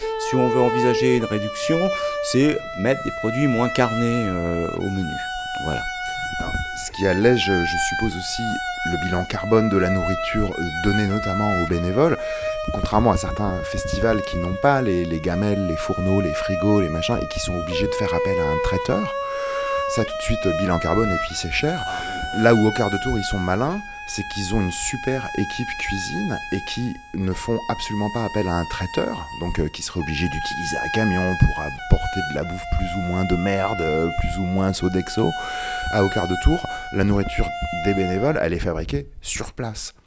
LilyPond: \new Staff \with { instrumentName = "violin" } { \time 4/4 \tempo 4 = 50 a'4 d''4 e''2 | fis''4.~ fis''16 a''16 g''8. fis''4 e''16~ | e''8. fis''8 e''8 dis''4 cis''4~ cis''16~ | cis''8. dis''2 b'4 cis''16~ |
cis''8. dis''8 e''8 fis''2 gis''16~ | gis''2~ gis''8. ais''4~ ais''16~ | ais''4 gis''4. fis''8 f''4~ | f''4 fis''2 f''4 | }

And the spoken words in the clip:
si on veut envisager une réduction, c'est mettre des produits moins carnés euh, au menu. Voilà. Alors, ce qui allège, je suppose aussi, le bilan carbone de la nourriture donné notamment aux bénévoles, contrairement à certains festivals qui n'ont pas les, les, gamelles, les fourneaux, les frigos, les machins, et qui sont obligés de faire appel à un traiteur. Ça, tout de suite, bilan carbone, et puis c'est cher. Là où au quart de tour, ils sont malins, c'est qu'ils ont une super équipe cuisine et qui ne font absolument pas appel à un traiteur, donc euh, qui serait obligé d'utiliser un camion pour apporter de la bouffe plus ou moins de merde, euh, plus ou moins Sodexo. À au quart de tour, la nourriture des bénévoles, elle est fabriquée sur place.